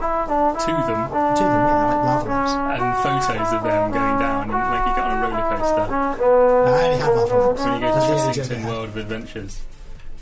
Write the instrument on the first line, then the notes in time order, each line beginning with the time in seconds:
trombone
0.00 E4
0.28 D4
0.54 E4
1.12 D4
2.25 C#4
2.78 F#4
3.37 E4
3.62 D#4
3.90 C#4
4.51 F#4
5.31 E4
5.59 D#4
5.89 C#4
6.18 B3
7.03 A#3
7.27 B3
7.55 C#4
7.80 D#4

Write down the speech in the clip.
To them to them. Yeah, like lava lamps. and photos of them going down, like you get on a roller coaster I only have lava lamps. when you go to That's the only joke I Chessington have. World of Adventures.